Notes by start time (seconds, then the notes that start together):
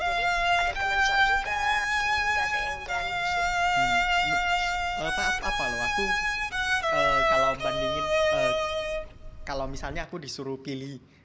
0.00 F5
0.75 G5
1.44 G#5
2.87 F5
5.03 F#5
5.42 G#5
6.51 F#5
6.82 E5
7.59 D#5